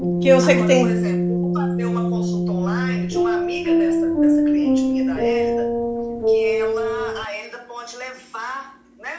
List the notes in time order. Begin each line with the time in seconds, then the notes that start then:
0.00 F3
3.14 F4
3.64 E4
4.14 D4
4.64 C4
5.18 A#3
6.21 A3